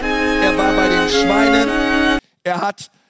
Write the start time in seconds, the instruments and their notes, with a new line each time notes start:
0.00 cello C4, viola D#4, violin G#4 G#5
0.56 violin F#5
1.10 cello C#4, viola C#4, violin F5
1.66 viola D#4, violin F#5